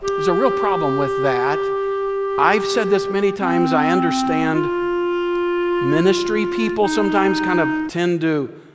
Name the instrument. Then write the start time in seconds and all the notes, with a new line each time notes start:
clarinet
0.02 G4
3.40 C4
4.52 F4
6.80 D#4